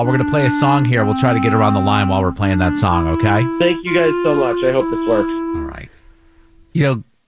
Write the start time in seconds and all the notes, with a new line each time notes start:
0.00 D4
0.92 C4
2.38 D4
2.89 E4
3.83 F4
4.76 E4